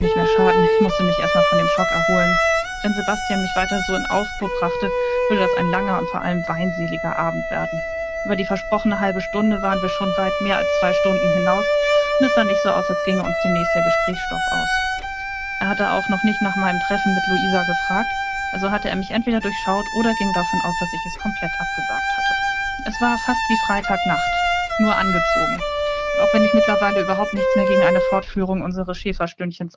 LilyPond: \new Staff \with { instrumentName = "violin" } { \time 4/4 \tempo 4 = 68 a'4 d''4 e''4 fis''4~ | fis''4 b'2 e''4~ | e''2. d''4~ | d''2. e''4 |
fis''4 g''2.~ | g''2 a''2 | g''2 a''4 f''4 | e''4 d''2 c''4 | }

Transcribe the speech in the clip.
nicht mehr schaden. Ich musste mich erstmal von dem Schock erholen. Wenn Sebastian mich weiter so in Aufruhr brachte, würde das ein langer und vor allem weinseliger Abend werden. Über die versprochene halbe Stunde waren wir schon weit mehr als zwei Stunden hinaus und es sah nicht so aus, als ginge uns demnächst der Gesprächsstoff aus. Er hatte auch noch nicht nach meinem Treffen mit Luisa gefragt, also hatte er mich entweder durchschaut oder ging davon aus, dass ich es komplett abgesagt hatte. Es war fast wie Freitagnacht, nur angezogen. Auch wenn ich mittlerweile überhaupt nichts mehr gegen eine Fortführung unseres Schäferstündchens